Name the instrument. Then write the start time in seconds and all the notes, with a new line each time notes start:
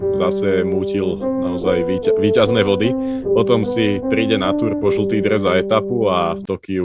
tuba
0.00 G3
1.20 C4
1.63 B3
2.02 A3
2.45 B3
2.82 C4
3.24 G3
3.62 B3
4.02 C4
4.42 D4
4.82 G3